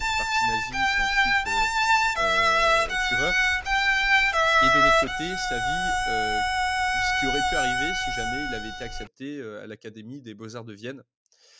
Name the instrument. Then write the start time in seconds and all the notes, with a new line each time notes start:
violin
0.00 A5
0.72 G5
1.45 A5
2.15 E5
2.89 F#5
3.65 G5
4.32 E5
5.07 F#5